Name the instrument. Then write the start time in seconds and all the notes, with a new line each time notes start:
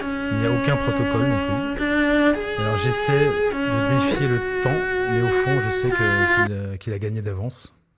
cello
0.00 C#4
1.78 D4
2.34 G#4
3.52 C#4
4.15 F#4
5.90 F4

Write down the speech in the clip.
Il n'y a aucun protocole non plus. Et alors j'essaie de défier le temps, mais au fond, je sais qu'il qu qu a gagné d'avance